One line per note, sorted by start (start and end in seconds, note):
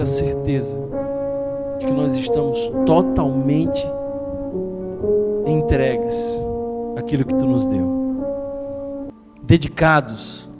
0.00 0.90 C#3
0.91 1.81 C#4
1.81 2.26 C4
2.26 2.71 A#3
2.72 3.63 C4
3.64 4.52 C#4
4.52 4.97 F#3
5.01 5.44 G#3
5.44 7.26 A#3
7.27 8.17 C4
8.17 9.08 C#4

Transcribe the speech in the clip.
a certeza de que nós estamos totalmente entregues àquilo que Tu nos deu, dedicados